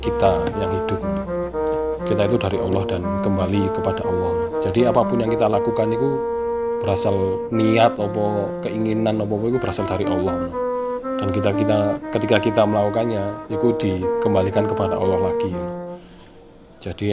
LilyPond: \new Staff \with { instrumentName = "bassoon" } { \time 4/4 \tempo 4 = 120 ais4 a4 g8 f8 dis4 | f4 ais,4 g4 a4 | ais4 dis8 f8 g8 dis8 ais4~ | ais2. c'4 |
f2. f'8 e'8 | d'8 c'8 b4 c'4 d'4 | dis'2. dis4 | ais4 a4 ais4 f4 | }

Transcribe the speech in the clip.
kita yang hidup. Kita itu dari Allah dan kembali kepada Allah. Jadi apa pun yang kita lakukan itu berasal niat apa keinginan apa itu berasal dari Allah. Dan kita kita ketika kita melakukannya itu dikembalikan kepada Allah lagi. Jadi